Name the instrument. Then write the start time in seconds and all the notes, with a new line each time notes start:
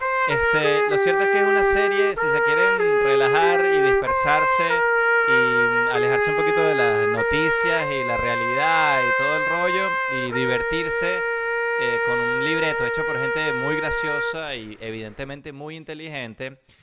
trumpet
0.00 C5
0.30 A#4
0.63 G#4
0.89 G4
2.16 A#4
2.78 G#4
3.41 G4
4.06 C5
4.69 A#4
5.93 G#4
7.16 A#4
7.78 C5
10.31 A#4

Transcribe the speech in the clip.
Este, lo cierto es que es una serie, si se quieren relajar y dispersarse y alejarse un poquito de las noticias y la realidad y todo el rollo y divertirse eh, con un libreto hecho por gente muy graciosa y evidentemente muy inteligente